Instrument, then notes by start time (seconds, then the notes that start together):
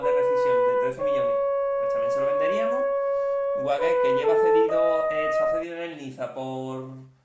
horn
0.00 B4
0.98 C#5
3.78 B4
4.23 A4
4.69 D#5